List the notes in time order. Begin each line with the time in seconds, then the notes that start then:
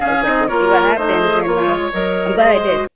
0.00 C#4 G#4 F5
0.22 C4 D#4 D#5
0.47 A#3 F4 A#4 C#5
0.95 A3 D#4 C5 D#5
1.20 G#4
1.42 A#3 F4 C#5
1.65 G#3
1.92 F#3 A#4 D#5
2.38 G#3 G#4 C5
2.64 F#4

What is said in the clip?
I was like, we'll see what happens. And uh, I'm glad I did.